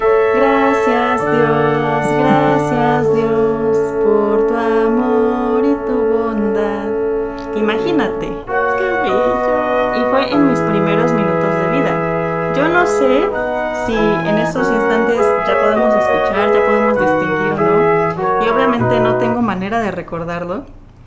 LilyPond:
<<
  \new Staff \with { instrumentName = "trumpet" } { \time 4/4 \tempo 4 = 99 e''2 fis''2~ | fis''4 e''2.~ | e''1~ | e''2 fis''4 dis''4~ |
dis''4 e''2.~ | e''2 fis''4 gis''4 | fis''4 e''4 dis''4 e''4 | fis''4 e''4 cis''4 b'4 | }
  \new Staff \with { instrumentName = "horn" } { \time 4/4 cis''2 d''4 a'4~ | a'1~ | a'1~ | a'2 cis''4 b'4~ |
b'1~ | b'1 | ais'4 b'8 cis''8 dis''8 cis''8 b'4~ | b'8 ais'8 gis'4 ais'4 fis'4 | }
  \new Staff \with { instrumentName = "trombone" } { \time 4/4 a'2. d'4~ | d'4 cis'2.~ | cis'1~ | cis'2 fis'2~ |
fis'4 gis'2.~ | gis'2 dis'4 e'8 dis'8 | cis'4 gis'4 fis'4 gis'4 | fis'4 gis'4 fis'8 e'8 dis'4 | }
  \new Staff \with { instrumentName = "tuba" } { \time 4/4 a2 d2~ | d4 a2.~ | a1~ | a2 ais4 b4~ |
b4 e2.~ | e4 gis4 b4 e4 | fis4 gis8 ais8 b8 ais8 gis4 | dis4 e4 fis4 b,4 | }
>>